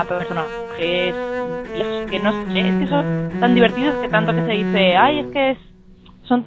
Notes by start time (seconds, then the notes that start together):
0.00 A#3
0.83 B3
1.67 A3
2.09 G#3
2.45 F#3
2.89 E3
3.32 F#3
3.69 B3
4.10 E3
4.50 F#3
4.93 B2